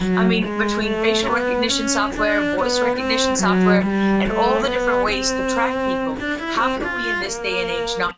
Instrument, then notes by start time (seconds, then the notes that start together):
cello
0.00 F#3
0.44 G#3
0.83 A3
1.28 B3
1.68 C#4
2.16 D4
2.59 B3
2.97 C4
3.38 F#3
3.83 G3
4.27 A3
4.65 B3
5.08 C4
6.19 D4
6.39 E4
6.58 C4
6.83 F4
7.25 A#3